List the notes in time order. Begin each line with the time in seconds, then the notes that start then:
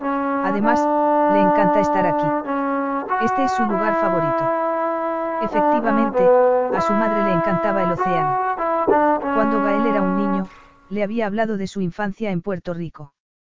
0.00 C#4
0.61 D4
2.44 C#4
3.09 F#4
3.70 E4
5.51 D4
5.82 C#4
6.12 B3
6.76 E4
7.97 F#4
8.57 E4
8.89 D4
9.21 C#4